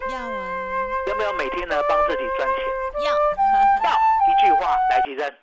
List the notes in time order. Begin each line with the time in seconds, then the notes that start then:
0.00 C5
1.69 D5
2.08 C5
2.93 D5
3.36 G5
3.79 A5
4.19 G5
4.63 F#5